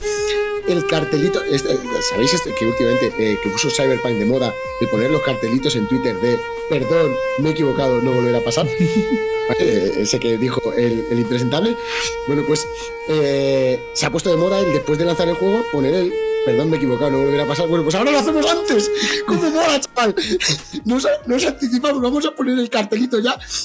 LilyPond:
\new Staff \with { instrumentName = "violin" } { \time 4/4 \tempo 4 = 97 gis'4 g'2 b'4 | c''4 ais'2 c''4~ | c''4 ais'2 c''4 | ais'2 a'2 |
ais'1~ | ais'2. c''4 | ais'2 a'4 ais'4~ | ais'4 gis'2. | }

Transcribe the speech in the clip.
el cartelito. es- eh, ¿Sabéis esto? que últimamente eh, que puso Cyberpunk de moda el poner los cartelitos en Twitter de perdón, me he equivocado, no volverá a pasar? ¿Vale? Eh, Ese que dijo el, el impresentable. Bueno, pues eh, se ha puesto de moda el después de lanzar el juego poner el perdón, me he equivocado, no volverá a pasar. Bueno, pues ahora lo hacemos antes. ¿Cómo mola, chaval? Nos, nos anticipamos, vamos a poner el cartelito ya.